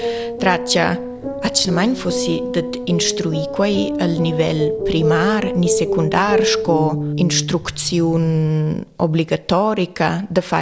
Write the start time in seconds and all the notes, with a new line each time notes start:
0.00 A#3
0.38 B3
1.23 C#4
1.65 F#3
2.06 B3
2.88 G#3
3.31 C#4
3.74 D4
4.16 B3
4.57 A3
4.79 G3
4.99 A3
5.39 B3
5.63 A3
5.83 G3
6.27 A3
6.65 D3